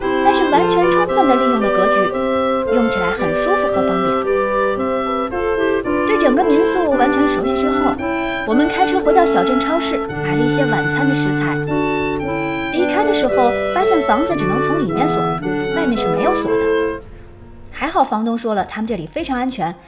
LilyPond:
<<
  \new Staff \with { instrumentName = "oboe" } { \time 4/4 \tempo 4 = 113 c''4. d''8 e''4 d''4 | e''4 f''4 d''4 e''4 | d''4 e''4 c''4 d''4 | c''4 d''4 e''4 g''4 |
fis''4 e''2 fis''4~ | fis''2 a''4 g''4~ | g''8 fis''8 e''2 d''4 | e''4 fis''4 e''8 d''8 c''4 | }
  \new Staff \with { instrumentName = "horn" } { \time 4/4 g'4 a'8 b'8 c''4 d''4 | c''2 d''4. c''8 | b'4 c''8 b'8 a'4 b'8 a'8~ | a'4 g'2 e'4 |
a'1~ | a'1 | d''2 cis''4 a'4 | gis'4 a'4 b'4 a'4 | }
  \new Staff \with { instrumentName = "clarinet" } { \time 4/4 e'4 f'4 g'2~ | g'4 a'4 g'2~ | g'2 a'8 g'8 f'4 | e'4 d'4 c'8 d'8 e'4 |
d'4 cis'2 d'4~ | d'2 fis'4 e'4 | d'4 b'4 a'4 fis'4 | b4 d'8 cis'8 b8 e'4. | }
  \new Staff \with { instrumentName = "tuba" } { \time 4/4 c'4 f4 c'4 b4 | c'4 a4 b4 c'4 | g4 c'4 f'8 e'8 d'4 | a4 b4 c'4 cis'4 |
d'4 a2 d4~ | d2 d'4 cis'4 | b8 a8 g4 a4 d4 | e4 fis4 gis4 a4 | }
>>